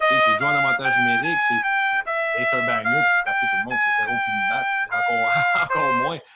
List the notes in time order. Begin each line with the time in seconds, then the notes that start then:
0.00 D#5
0.40 F5
0.83 G5
1.23 G#5
1.63 G5
2.05 E5
2.83 F5
3.25 G5
3.69 G#5
4.07 G5
4.91 F5
5.69 C5